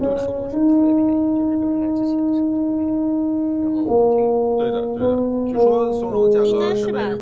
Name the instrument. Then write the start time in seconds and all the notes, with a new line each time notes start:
tuba
0.00 C#4
0.52 D#4
3.87 A#3
4.99 B3
5.54 A#3
6.10 G#3